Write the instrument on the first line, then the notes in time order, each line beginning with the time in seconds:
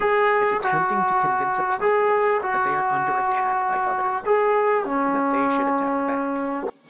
trombone
0.00 G#4
0.62 F#4
1.80 G#4
2.42 F#4
4.25 G#4
4.85 C#4